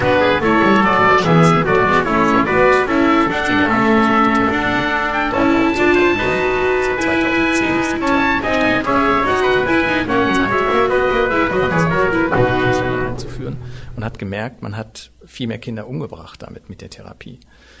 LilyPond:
<<
  \new Staff \with { instrumentName = "oboe" } { \time 4/4 \tempo 4 = 146 b'4 cis''4 d''4 e''4 | d''4 cis''4 d''4 e''4 | fis''4 e''2 fis''4~ | fis''8 g''8 a''2.~ |
a''4 gis''2~ gis''8 a''8~ | a''8 gis''4 e''4 fis''4 gis''8~ | gis''8 fis''4 e''4 dis''4 e''8 | dis''8 cis''4 b'2~ b'8 | }
  \new Staff \with { instrumentName = "trumpet" } { \time 4/4 fis'8 gis'8 a'2 gis'4 | fis'4 e'4 b'4 a'4~ | a'1~ | a'2 d''8 c''8 b'4~ |
b'2.~ b'8 cis''8~ | cis''8 dis''4 cis''4. b'4~ | b'8 cis''2 b'4.~ | b'4 ais'4 fis'2 | }
  \new Staff \with { instrumentName = "viola" } { \time 4/4 d'4 e'4 fis'4 b4 | a8 b8 cis'4 fis'4 e'4 | d'4 cis'2 d'4~ | d'4 e'4 f'4 fis'4~ |
fis'4 e'2.~ | e'8 dis'4 gis'4 fis'4 e'8 | dis'8 cis'4 fis'2 e'8 | fis'8 gis'8 fis'8 e'8 dis'2 | }
  \new Staff \with { instrumentName = "double bass" } { \time 4/4 b4 a8 g8 fis4 e4 | fis8 gis8 a4 b4 cis'4 | d'4 a2 d'4~ | d'4 cis'4 d'4 dis'4~ |
dis'4 e'4. dis'4 cis'8~ | cis'8 c'4 cis'4 dis'4 e'8~ | e'8 ais8 fis8 gis8 ais8 b8 ais8 gis8 | fis8 e8 fis4 b,2 | }
>>